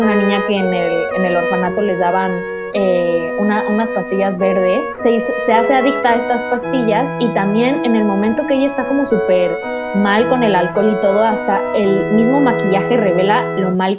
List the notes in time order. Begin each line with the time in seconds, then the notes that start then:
0.00 G#3 G#4 B4 D#5
0.55 A#3 F#4 C#5 F#5
1.09 B3 D#5
1.38 B4
1.64 F#3 A#4 C#5
2.73 B3 B4 D#5
4.38 A#3 C#5
4.94 B3 B4 D#5
5.23 A#3
5.49 G#3 B3 E5
5.76 C#4
6.03 B3 D#4 F#5
6.61 E3 E4 G#5
7.70 E4
8.28 D#4
8.51 C#4 C#5
8.79 B3
9.10 A3 F#5
9.60 B3 D#4 B4
10.16 E3 E4 G#5
10.74 A3 C#5 F#5
11.26 B3 D#4 B4
11.56 E5
11.83 E3 B3 G#4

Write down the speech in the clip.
una niña que en el, en el orfanato les daban eh, unas pastillas verdes, se, se hace adicta a estas pastillas y también en el momento que ella está como súper mal con el alcohol y todo, hasta el mismo maquillaje revela lo mal